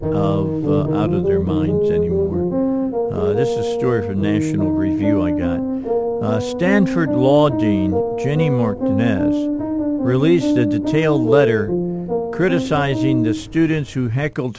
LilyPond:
\new Staff \with { instrumentName = "tuba" } { \time 4/4 \tempo 4 = 144 dis4. d8 dis8 f8 g8 dis8 | gis4 g8 f8 c'4 ais8 gis8 | ais2 dis4 dis'4 | d'4 c'4 ais4 b4 |
c'4 d'4 dis'4 ais4 | b4 c'4 d'4 dis'8 d'8 | c'4 d'4 dis'4 a4 | f4 ais4 c'8 cis'8 dis'4 | }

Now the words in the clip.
of uh, out of their minds anymore. Uh, this is a story from National Review I got. Uh, Stanford law dean Jenny Martinez released a detailed letter criticizing the students who heckled